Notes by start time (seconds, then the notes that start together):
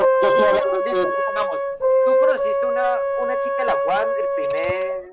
0.00 C5
0.59 C#5
1.80 C5
2.36 C#5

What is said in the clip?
Yo estoy hablando de listo, supongamos. Tú conociste una, una chica de la UAM, el primer.